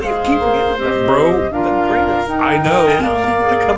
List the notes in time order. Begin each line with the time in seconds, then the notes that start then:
0.00 G#3 G#4 C5 F5
0.39 A#3
0.77 C4 G4 D#5
1.50 D4 F4 A#4 F5
2.27 D#4 G5
2.63 A#4 D#5
3.01 A#3 D5 F5
3.41 G#4